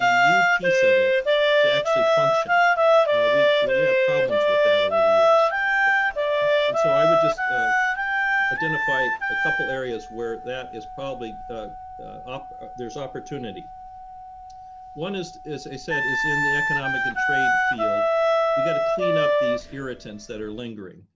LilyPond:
\new Staff \with { instrumentName = "clarinet" } { \time 4/4 \tempo 4 = 98 f''4 c''4 d''4 e''4 | f''8 e''8 d''4 c''4 d''4 | e''4 g''4 d''4 e''4 | fis''4 g''4 a''4 g''4 |
fis''1~ | fis''1~ | fis''2 a''4. g''8 | fis''4 e''2 d''4 | }